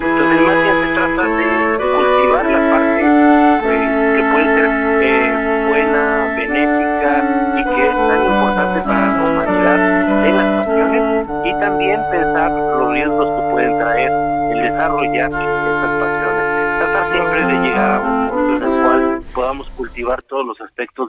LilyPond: <<
  \new Staff \with { instrumentName = "flute" } { \time 4/4 \tempo 4 = 100 b'2 cis''4 d''4 | e''4 fis''4 e''2~ | e''2~ e''8. fis''4~ fis''16~ | fis''2~ fis''8. e''4 d''16~ |
d''16 e''2~ e''8 fis''4~ fis''16~ | fis''4.~ fis''16 f''2~ f''16~ | f''4. a'2~ a'8~ | a'2. g'4 | }
  \new Staff \with { instrumentName = "oboe" } { \time 4/4 gis'2 a'4 b'4 | a'1~ | a'1~ | a'8. b'2 e'4 a'16~ |
a'8. b'4 a'2~ a'16~ | a'1~ | a'4. f'2~ f'8~ | f'2. e'4 | }
  \new Staff \with { instrumentName = "clarinet" } { \time 4/4 e'2. fis'4 | e'4 d'4 cis'2~ | cis'2~ cis'8. d'4~ d'16~ | d'2~ d'8. cis'4 d'16~ |
d'4.~ d'16 cis'4 d'4~ d'16~ | d'1~ | d'1~ | d'4 c'8 b8 c'8 d'8 e'4 | }
  \new Staff \with { instrumentName = "bassoon" } { \time 4/4 e2 a4 b4 | cis'4 d'4 a2~ | a2~ a8. d'4 cis'16~ | cis'8. b8 a8 g8 fis8 g8 e8 fis16~ |
fis8. g4 a4 d4~ d16~ | d1~ | d1~ | d8 e8 f8 g8 a8 b8 c'4 | }
>>